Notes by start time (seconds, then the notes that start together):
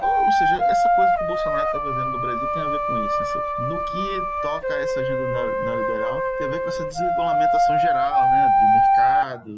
0.00 G5
0.58 F5
1.16 D#5
1.73 D5
4.62 C5
6.93 F5
8.08 G5